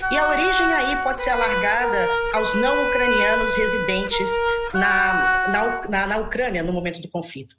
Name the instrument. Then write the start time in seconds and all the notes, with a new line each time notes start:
oboe
0.00 F#4
1.18 B4
1.80 A#4
2.35 B4
4.11 A#4
4.73 F#4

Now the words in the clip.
E a origem aí pode ser alargada aos não ucranianos residentes na, na, na, na Ucrânia no momento do conflito.